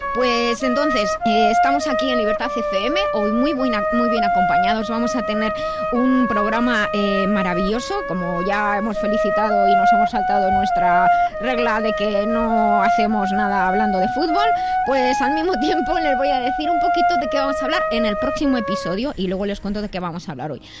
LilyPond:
\new Staff \with { instrumentName = "flute" } { \time 4/4 \tempo 4 = 101 cis''4 dis''4 f''4 dis''4 | d''2 dis''4 f''4 | dis''2 cis''4 dis''4~ | dis''4 cis''2 dis''4 |
f''4 fis''4 f''4 dis''4~ | dis''4 f''4 fis''2 | f''8 fis''8 gis''4 fis''2 | f''4 dis''2 cis''4 | }